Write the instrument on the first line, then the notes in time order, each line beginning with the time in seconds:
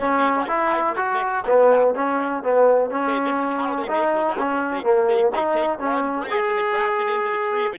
trombone
0.00 C#4
0.48 E4
0.96 F#4
1.46 B3
1.95 C#4
2.43 B3
2.90 C#4
3.88 D#4
4.38 C#4
4.83 A#3
5.35 D#4
5.78 C#4
6.30 G#4